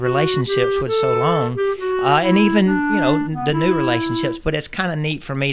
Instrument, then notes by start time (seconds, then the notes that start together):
clarinet
0.00 F#4
0.45 G4
0.85 A4
1.54 G4
1.77 F#4
2.19 E4
2.63 D4
3.31 B3
3.51 E4